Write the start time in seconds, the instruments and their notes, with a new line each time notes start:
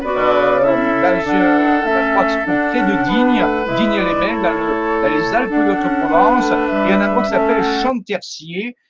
0.00 bassoon B3, clarinet F#4, oboe B4, flute D5
0.62 bassoon C#4, clarinet E4, oboe A4, flute E5
1.23 clarinet D4, bassoon D4, flute F#5
1.83 bassoon A3, clarinet C#4, flute E5
2.44 clarinet D4, bassoon D4, flute F#5
2.76 bassoon C#4
3.06 bassoon B3, oboe B4
3.36 bassoon A3
3.65 bassoon G#3, clarinet E4, flute E5
3.97 flute D5
4.27 bassoon A3, oboe A4, flute C#5
5.48 bassoon D4, clarinet D4, flute F#5
5.79 bassoon C#4
6.09 bassoon B3, oboe B4
6.38 bassoon A3
6.67 bassoon G3, flute E5
7.26 bassoon A3, clarinet C#4, oboe A4
7.57 flute F#5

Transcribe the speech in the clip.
euh, dans un endroit qui se trouve près de Digne, Digne-les-Bains, dans, le, dans les Alpes de Haute-Provence, et un endroit qui s'appelle Chantercier.